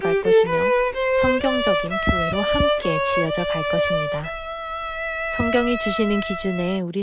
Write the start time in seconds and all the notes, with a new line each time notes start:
0.01 G4
0.24 A4
0.45 B4
0.94 C5
1.40 D5
1.90 E5
2.33 D5
2.82 C#5
3.27 D5
4.23 E5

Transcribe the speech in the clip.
갈 것이며 성경적인 교회로 함께 지어져 갈 것입니다. 성경이 주시는 기준에 우리